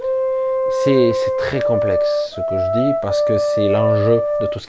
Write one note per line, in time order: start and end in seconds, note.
0.00 1.52 C5
1.53 2.29 D5
2.32 3.07 E5
3.07 4.59 D5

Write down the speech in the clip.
C'est c'est très complexe ce que je dis parce que c'est l'enjeu de tout ce